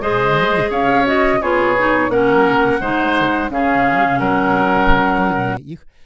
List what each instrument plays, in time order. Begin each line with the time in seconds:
0.00 bassoon G#3, clarinet G#4, oboe C5, flute D#5
0.70 bassoon C#4, oboe C#5, flute F5
1.05 clarinet F#4, flute D#5
1.41 bassoon B3, clarinet F4, oboe G#4, flute C#5
1.77 clarinet D#4
2.09 bassoon A#3, clarinet C#4, oboe A#4, flute F#5
2.80 bassoon G#3, clarinet D#4, oboe C5
3.49 bassoon C#3, clarinet C#4, oboe G#4, flute F5
4.18 bassoon F#3, oboe A#4, flute F#5